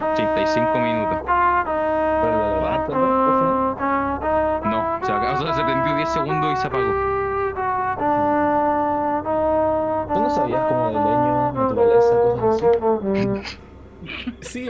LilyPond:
\new Staff \with { instrumentName = "trombone" } { \time 4/4 \tempo 4 = 143 dis'2. f'4 | dis'2. c'4~ | c'4 cis'4 dis'4 e'4 | fis'4 e'2 fis'4 |
g'2 fis'4 d'4~ | d'2 dis'2 | d'4 dis'4 d'4. c'8 | ais4. a8 ais8 a8 g4 | }